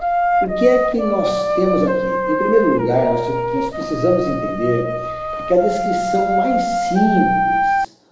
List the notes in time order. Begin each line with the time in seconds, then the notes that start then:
0.00 F5
0.47 D#5
0.97 D5
1.87 C5
2.78 A#4
3.70 D#5
5.56 F5
6.94 G5